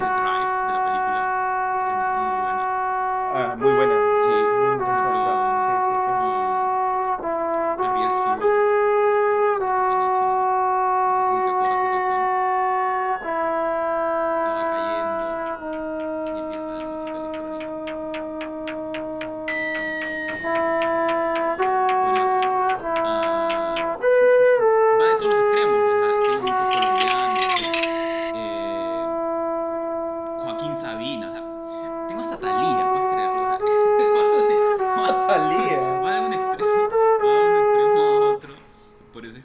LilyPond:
\new Staff \with { instrumentName = "trombone" } { \time 4/4 \tempo 4 = 50 fis'2. gis'4 | fis'2 e'8 fis'8 gis'4 | fis'2. e'4~ | e'4 dis'2.~ |
dis'4 e'4 fis'4 e'4 | b'8 a'8 gis'4 fis'4 e'4~ | e'2. fis'4 | gis'4 fis'4. gis'16 a'16 gis'4 | }